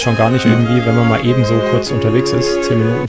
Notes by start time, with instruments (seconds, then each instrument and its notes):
0.00 cello C4, viola G#4, violin D#5 G#5
0.30 violin F#5
0.63 cello C#4, violin F5
0.95 violin C#5
1.24 cello G#3, violin C5 D#5
1.55 viola F#4
1.84 cello C#3, viola F4, violin G#4 C#5
2.47 cello C#4
2.79 cello B3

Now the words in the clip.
schon gar nicht ja. irgendwie, wenn man mal eben so kurz unterwegs ist, zehn Minuten